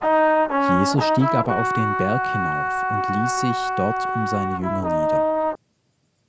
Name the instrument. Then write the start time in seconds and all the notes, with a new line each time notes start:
trombone
0.02 D#4
0.49 C#4
0.99 D#4
1.21 E4
1.48 F#4
4.62 E4
4.83 D#4